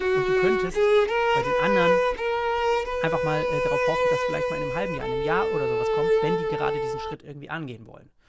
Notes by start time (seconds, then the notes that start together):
0.00 F#4
0.74 G#4
1.07 A#4
1.43 B4
2.17 A#4
2.85 B4
5.01 A4